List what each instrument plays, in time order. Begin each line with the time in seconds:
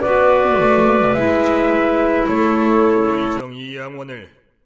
0.00 double bass B3, clarinet F#4 B4, flute D5
0.59 double bass A3
1.13 double bass G#3, clarinet E4, flute E5
2.27 double bass A3, clarinet A4, flute C#5